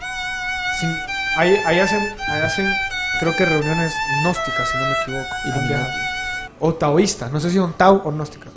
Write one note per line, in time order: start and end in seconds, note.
0.00 1.07 F#5
1.07 1.41 G5
1.41 2.13 A5
2.18 2.90 G5
2.90 3.25 F#5
3.25 3.61 G5
3.61 4.33 A5
4.34 5.06 E5
5.08 6.48 F#5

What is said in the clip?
sin- ahí, ahí hacen, ahí hacen, creo que reuniones gnósticas, si no me equivoco. O taoístas, no sé si son tao o gnósticas.